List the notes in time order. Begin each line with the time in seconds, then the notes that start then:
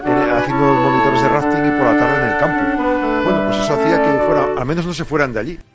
0.00 D4 F#4 A4 F#5
0.25 B4 G#5
0.46 C#4 E4 C#5 A5
0.73 B3
0.94 A3
1.38 D3 D4 A4 F#5
1.87 D4
2.54 C#4
2.76 B3 B4
3.01 A3
3.23 G3 E5
3.67 A3 C#4 A4
3.90 D5
4.15 D3 F#4